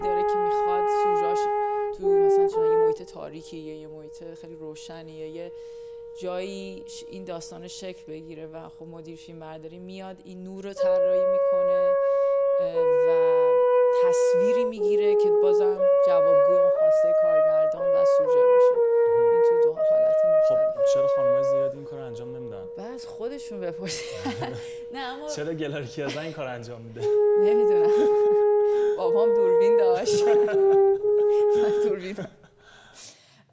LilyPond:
\new Staff \with { instrumentName = "horn" } { \time 4/4 \tempo 4 = 60 gis'2 g'8 a'8 ais'4~ | ais'1~ | ais'2~ ais'8. cis''4~ cis''16~ | cis''8. b'2 gis'4 cis''16~ |
cis''8. dis''4 cis''8 b'8 ais'4 dis''16~ | dis''8. cis''4 ais'2~ ais'16~ | ais'2. gis'4~ | gis'4 ais'4 gis'8 g'8 gis'4 | }